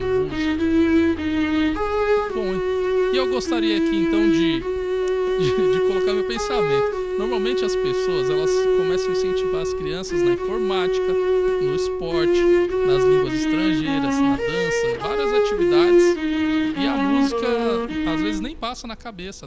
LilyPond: \new Staff \with { instrumentName = "viola" } { \time 4/4 \tempo 4 = 104 fis'8 dis'8 e'4 dis'4 gis'4 | fis'2 e'2 | fis'2. gis'4 | fis'1~ |
fis'4. f'8 fis'2~ | fis'4 f'4 fis'4 dis'4 | cis'4 ais'4 gis'4 f'4 | dis'4 cis'4 ais4 dis'4 | }